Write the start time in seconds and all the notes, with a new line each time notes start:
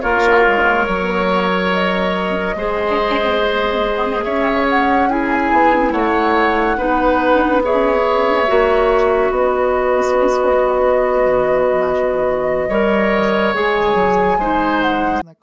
0.00 A#3 F4 A#4 C#5
0.47 G#3
0.86 F#3 C#5
1.73 D#5
2.55 G#3 G#4 C5
4.23 C#4 C#5 E5
4.69 F#5
5.09 E4 G#4 G#5
5.52 B3
5.91 A3 C#5 F#5
6.77 B3 D#4 B4
7.63 G#4 C#5 E5
8.47 A#3 F#4
9.30 B3 B4 D#5
12.68 G3 A#4 C#5
13.54 G#3 G#4 G#5
13.94 F#3
14.37 G#3 D#4 C5
14.81 F#5